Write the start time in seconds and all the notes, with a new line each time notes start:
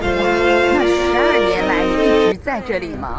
0.00 A3 F4 C5 F5
0.76 A#3 A#4 D5
1.57 C4 D#4 D#5
1.96 A4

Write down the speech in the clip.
哇，那十二年来你一直在这里吗？